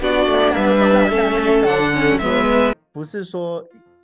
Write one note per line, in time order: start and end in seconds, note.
0.00 0.26 B3
0.00 1.11 D4
0.00 0.54 F#4
0.00 0.54 D5
0.26 0.53 A3
0.54 1.10 G3
0.54 1.09 B4
0.54 1.64 E5
1.09 1.63 A3
1.09 1.66 C#4
1.09 2.19 A4
1.63 2.18 D3
1.63 1.93 D4
1.63 2.18 F#5
1.93 2.20 C#4
2.18 2.73 G#3
2.18 2.73 B3
2.18 2.73 B4
2.18 2.73 E5